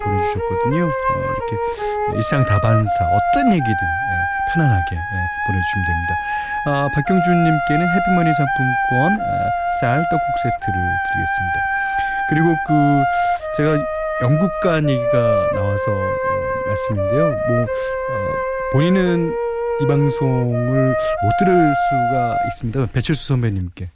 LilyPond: \new Staff \with { instrumentName = "flute" } { \time 4/4 \tempo 4 = 85 gis'8 ais'8 c''4 ais'8 gis'8 dis''4 | f''4 g''2 gis''4~ | gis''2 f''2 | g''4 f''2 g''4~ |
g''2 f''4 dis''4~ | dis''4 d''4 c''2 | d''8 dis''8 c''2 ais'4~ | ais'4 dis''4 f''2 | }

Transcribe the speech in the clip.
보내주셨거든요. 어, 이렇게 일상 다반사 어떤 얘기든 예, 편안하게 예, 보내주시면 됩니다. 아, 박형준님께는 해피머니 상품권 예, 쌀 떡국 세트를 드리겠습니다. 그리고 그 제가 영국 간 얘기가 나와서 어, 말씀인데요. 뭐 어, 본인은 이 방송을 못 들을 수가 있습니다. 배철수 선배님께.